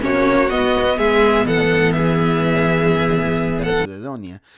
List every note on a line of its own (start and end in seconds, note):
0.00 0.50 A#3
0.00 0.48 C#4
0.00 0.97 F#4
0.00 0.49 C#5
0.49 0.98 B3
0.49 3.85 B3
0.49 0.98 D#5
0.97 1.45 G#3
0.97 1.45 G#4
0.97 1.46 E5
1.45 3.85 E3
1.45 1.94 A4
1.45 1.92 F#5
1.92 3.64 G#4
1.92 3.61 E5
3.63 3.85 A4
3.63 3.85 F#5